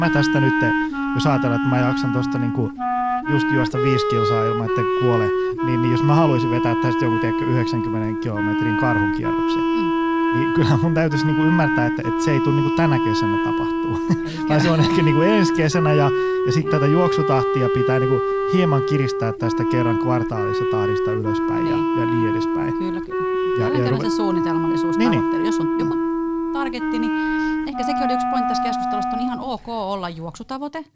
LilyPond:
\new Staff \with { instrumentName = "clarinet" } { \time 4/4 \tempo 4 = 65 dis'4 cis'2 b8 dis'8 | gis'4 fis'4 e'2~ | e'4 dis'4 e'2 | dis'4 e'2~ e'8 dis'8 |
e'4 fis'4 g'2~ | g'4 e'4 fis'4 e'4~ | e'4 fis'4 e'2~ | e'4 dis'4 b2 | }